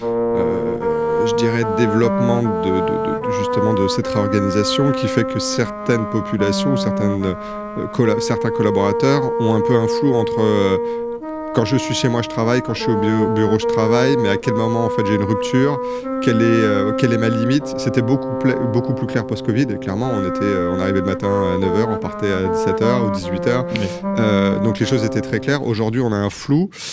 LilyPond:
\new Staff \with { instrumentName = "bassoon" } { \time 4/4 \tempo 4 = 75 ais,4 ais4 a8 g8 a4 | b4 c'2 gis4 | g4 gis4 ais2~ | ais2 dis'2 |
a4 ais4 b2 | c'2 c2~ | c4 c'4. b8 a8 gis8 | a8 g8 f4 g4 c4 | }